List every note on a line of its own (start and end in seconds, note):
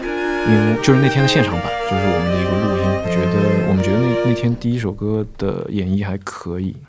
0.00 0.76 D4
0.00 0.75 F4
0.00 1.15 A#4
0.00 0.77 G#5
0.76 1.51 D#4
0.76 1.13 G4
0.76 1.53 G5
1.15 1.52 G#4
1.15 1.50 C5
1.50 2.27 A#3
1.50 1.89 A#4
1.50 3.00 D5
1.50 2.27 F5
1.89 2.26 G#4
2.26 3.03 C4
2.26 3.01 G4
2.26 3.76 D#5
3.03 3.76 F3
3.03 3.78 A4
3.03 3.76 C5
3.76 4.51 A#3
3.76 4.55 F4
3.76 4.51 A#4
3.76 4.51 D5